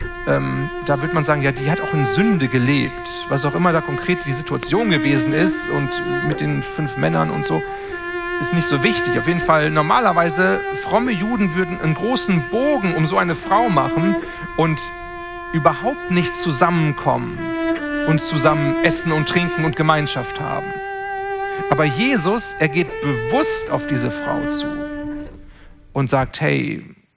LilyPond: \new Staff \with { instrumentName = "cello" } { \time 4/4 \tempo 4 = 76 f'2 g'4 f'4~ | f'2 dis'4 f'4 | g'2 f'2 | g'2 f'2~ |
f'4 e'4 f'2~ | f'2 e'8 d'8 e'4 | f'4 g'2.~ | g'4 a'4 d'2 | }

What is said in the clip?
ähm, da würde man sagen, ja, die hat auch in Sünde gelebt, was auch immer da konkret die Situation gewesen ist und mit den fünf Männern und so, ist nicht so wichtig. Auf jeden Fall, normalerweise, fromme Juden würden einen großen Bogen um so eine Frau machen und überhaupt nicht zusammenkommen und zusammen essen und trinken und Gemeinschaft haben. Aber Jesus, er geht bewusst auf diese Frau zu und sagt, hey,